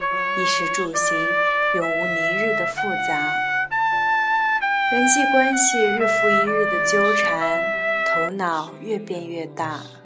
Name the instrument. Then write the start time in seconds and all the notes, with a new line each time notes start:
trumpet
0.00 C#5
0.93 D5
1.81 E5
2.76 F#5
3.70 A5
4.61 G5
5.53 F#5
5.99 E5
6.46 D5
7.40 E5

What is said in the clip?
衣食住行永无宁日的复杂，人际关系日复一日的纠缠，头脑越变越大，